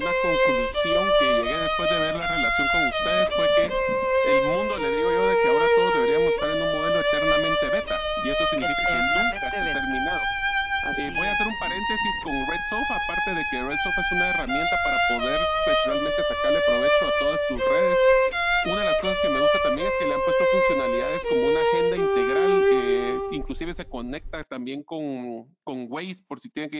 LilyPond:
\new Staff \with { instrumentName = "violin" } { \time 4/4 \tempo 4 = 82 c''4 d''4 dis''4 f''4 | dis''8 d''8 c''4. ais'4.~ | ais'8. d''2 dis''4 f''16~ | f''8. g''2~ g''8 gis''8 ais''16~ |
ais''8. gis''2 g''4 f''16~ | f''8. dis''4 d''2~ d''16 | c''4 f''8 dis''8 d''4 c''4~ | c''4 ais'4 g'2 | }